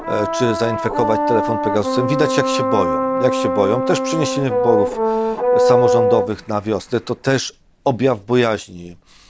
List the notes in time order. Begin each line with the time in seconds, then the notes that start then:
0.00 E4
0.92 D4
1.80 C4
4.46 B3
4.93 A3
5.39 B3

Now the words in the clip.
czy zainfekować telefon Pegasusem. Widać, jak się boją. Jak się boją. Też przeniesienie wyborów samorządowych na wiosnę to też objaw bojaźni